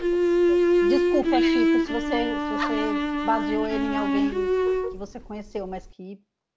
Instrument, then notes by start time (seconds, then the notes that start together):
viola
0.00 F4
1.24 E4
1.87 D4
3.69 C#4
4.32 F#4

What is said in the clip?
Desculpa, Chico, se você, se você baseou ele em alguém que você conheceu, mas que.